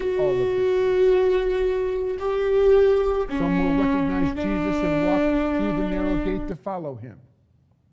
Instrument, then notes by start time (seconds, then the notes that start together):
viola
0.00 F#4
2.19 G4
3.29 C#4
4.35 D4